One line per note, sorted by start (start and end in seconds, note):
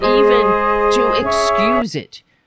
0.00 1.21 G#3
0.00 1.82 G#4
0.00 1.23 C5
0.00 1.21 D#5
1.21 1.82 C#4
1.21 1.82 C#5
1.21 1.82 E5